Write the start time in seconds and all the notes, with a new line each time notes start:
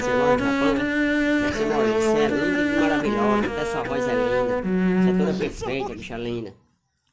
0.00 B3
0.39 C#4
0.76 D4
1.53 A3
2.29 D4
3.04 G#3
3.46 A#3
3.86 B3
4.63 F#3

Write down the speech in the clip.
Você mora no Japão, é? Onde é você mora? ali? Você é linda e maravilhosa. Até sua voz é linda. Você é toda perfeita, bicha linda.